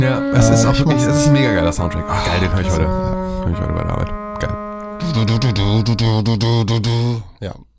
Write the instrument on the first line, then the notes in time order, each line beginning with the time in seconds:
bassoon
0.00 C#4
0.85 D4
1.77 G#3
2.61 F#3
3.51 G#3